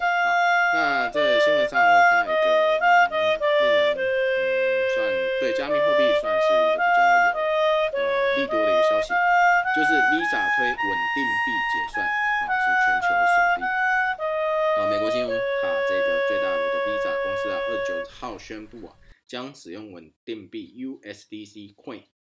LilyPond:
\new Staff \with { instrumentName = "clarinet" } { \time 4/4 \tempo 4 = 106 f''2 d''4 f''4 | dis''4 f''8 dis''8 d''4 c''4~ | c''2 d''4 dis''4 | f''4 dis''4 cis''4 dis''4 |
f''4 fis''4 gis''4 ais''4~ | ais''4 gis''4 fis''4 f''4 | fis''4 dis''2 cis''4~ | cis''1 | }